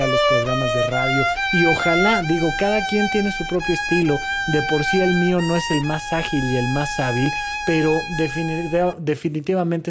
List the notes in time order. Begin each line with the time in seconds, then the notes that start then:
0.00 D5
0.46 D#5
0.91 F5
1.36 G5
1.78 F5
2.22 G5
3.59 G#5
4.04 G5
5.38 A#5
5.83 G#5